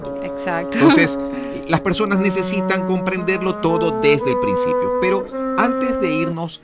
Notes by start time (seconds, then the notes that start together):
0.00 C#3
2.12 F#3
3.15 G#3
3.67 A3
4.18 B3
5.30 C4